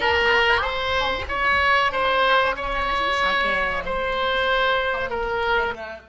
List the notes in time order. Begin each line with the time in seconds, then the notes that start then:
0.00 A#4
0.61 C5
1.28 C#5
1.91 C5
2.56 C#5
3.85 C5
5.09 A#4